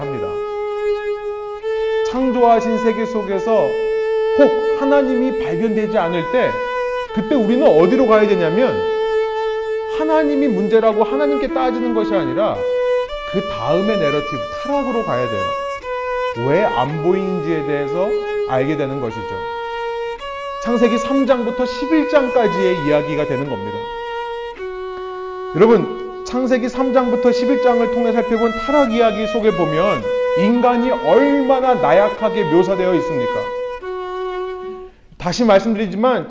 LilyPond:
\new Staff \with { instrumentName = "violin" } { \time 4/4 \tempo 4 = 55 gis'4. a'8 b'4 a'4~ | a'4. b'4 a'4.~ | a'2 gis'8 e'4 b'8 | d''4. cis''4 b'8 ais'8 gis'8~ |
gis'4. ais'4 cis''4 b'8~ | b'4. ais'4 fis'4.~ | fis'8 b'4. e''8 dis''8 cis''8 b'8 | ais'4 b'8 ais'8 b'4 fis'4 | }